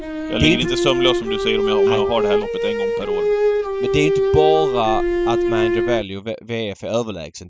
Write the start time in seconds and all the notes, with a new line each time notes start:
0.00 D#4
0.63 F4
1.24 G4
2.13 G#4
2.42 A#4
3.03 G#4
3.63 G4
4.84 F4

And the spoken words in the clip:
Jag ligger inte- inte sömnlös som du säger om jag, om Nej. jag har det här loppet en gång per år. Men det är inte bara att Manager Value och VF är överlägsen.